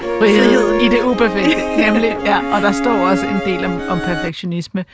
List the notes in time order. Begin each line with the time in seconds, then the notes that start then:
0.00 A#3 F4 A#4 C#5
1.07 C4 D#4 G#4 D#5
2.16 C#4 F5
3.77 D#4 F#5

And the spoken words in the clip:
friheden, friheden. i det uperfekte, nemlig. Ja, og der står også en del om, om perfektionisme.